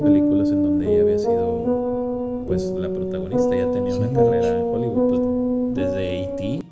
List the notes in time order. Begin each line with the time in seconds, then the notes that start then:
0.00 D4
0.84 G#3
1.24 A#3
1.64 B3
2.48 F#3
3.31 B3
4.14 A#3
4.94 B3
5.76 C#4